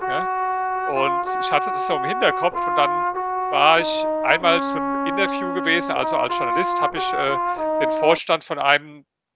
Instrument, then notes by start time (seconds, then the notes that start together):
trombone
0.00 F#4
0.95 F4
1.25 F#4
2.54 F4
3.14 F#4
3.77 D#4
4.40 C#4
6.01 D#4
6.29 F4
6.96 F#4
7.27 F4
7.57 D#4